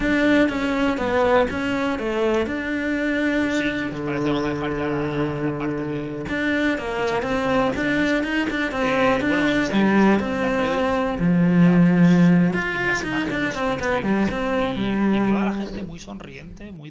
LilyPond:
\new Staff \with { instrumentName = "cello" } { \time 4/4 \tempo 4 = 122 d'4 cis'4 b4 cis'4 | a4 d'2. | d1~ | d8. d'4 ais4 c'4 d'16~ |
d'8. dis'8 d'8 c'4 d'4 g16~ | g8. c'2 f4~ f16~ | f4. f'4 dis'8 d'8 c'8 | b8 g8 c'4 g2 | }